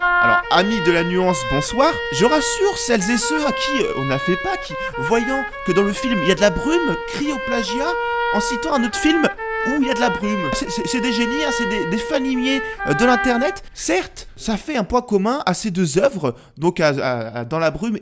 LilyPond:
\new Staff \with { instrumentName = "oboe" } { \time 4/4 \tempo 4 = 141 f'4 ais'2 c''4 | ais'2. gis'8 ais'8 | c''4 cis''2 c''8 ais'8 | gis'4 cis''4 c''4 ais'4~ |
ais'4 c''4 ais'2~ | ais'8 gis'8 g'4 a'4 ais'4 | c''4 ais'2.~ | ais'4 a'4 g'2 | }